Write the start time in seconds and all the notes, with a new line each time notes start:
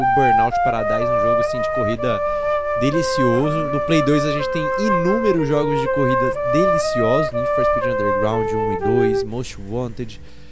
0.00 G5
0.50 F5
0.75 D#5
0.98 D5
1.46 D#5
1.97 D5
2.92 C5
3.42 D5
4.38 C5
5.37 A#4
5.85 C5
6.34 D5
6.81 D#5
7.33 D5
7.80 C5
8.31 A4
8.80 G4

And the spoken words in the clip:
o Burnout Paradise um jogo assim de corrida delicioso. No Play 2 a gente tem inúmeros jogos de corrida deliciosos, Need for Speed Underground 1 e 2, Most Wanted,